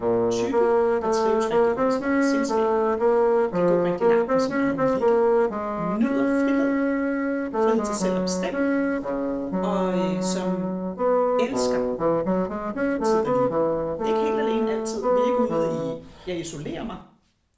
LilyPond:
\new Staff \with { instrumentName = "bassoon" } { \time 4/4 \tempo 4 = 120 ais,4 ais4 a4 ais8 c'8 | cis'4 a4 ais4 f4 | ais8 c'8 cis'8 c'8 ais4 gis4 | cis'2. a8 gis8 |
fis4 cis'4 cis4 fis4~ | fis2 b4 b,4 | e8 fis8 gis8 cis'8 a8 b8 e4 | a2 b4 e4 | }